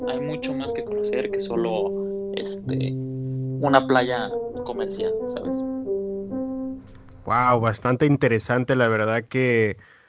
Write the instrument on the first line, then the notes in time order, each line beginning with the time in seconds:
tuba
0.00 B3
0.41 C4
0.64 A#3
0.85 G#3
1.28 G3
1.52 F3
1.74 G3
2.66 C3
3.64 C4
4.06 B3
4.29 A#3
4.53 B3
4.75 G3
4.98 A3
5.19 B3
5.43 C4
5.85 G3
6.30 C4